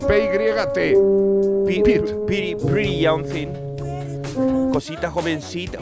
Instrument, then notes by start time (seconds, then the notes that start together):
tuba
0.00 C#4
0.87 G3
1.74 G#3
2.62 C#3
4.35 C4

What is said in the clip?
PYT. Pete. Pretty, pretty Young Thing. Cosita jovencita.